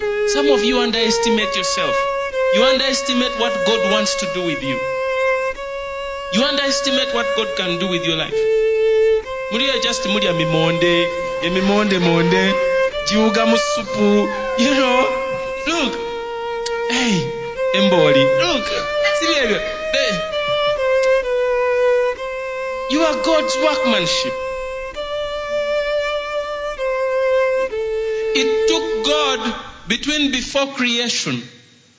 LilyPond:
\new Staff \with { instrumentName = "violin" } { \time 4/4 \tempo 4 = 65 gis'4 ais'8 cis''4 c''8 cis''4~ | cis''4 c''4 cis''2~ | cis''4 a'4 c''2~ | c''4 ais'8 c''8 d''4 c''4~ |
c''4 ais'2 c''4 | d''4 dis''4 d''8 c''8 b'4 | c''2. d''4~ | d''4 c''4 a'2 | }